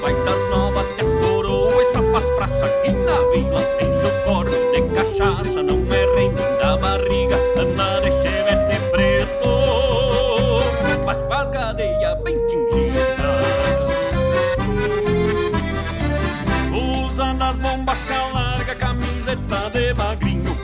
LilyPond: \new Staff \with { instrumentName = "horn" } { \time 4/4 \tempo 4 = 123 b'2 a'4 b'4 | a'8 b'8 cis''4 b'4 cis''4~ | cis''4 b'4 a'8 g'8 fis'4 | b'4 cis''4 b'2 |
cis''4 dis''4 c''4 cis''4~ | cis''1 | dis''4 ais'4. c''8 cis''4~ | cis''4 c''4 gis'2 | }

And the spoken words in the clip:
Vai das novas até as coroas só faz praça aqui na vila. Enche os cornos de cachaça, não é rei nem da barriga. Anda de chevette preto, mas faz gadeia bem tingida. Usa nas bombachas larga, camiseta de magrinho.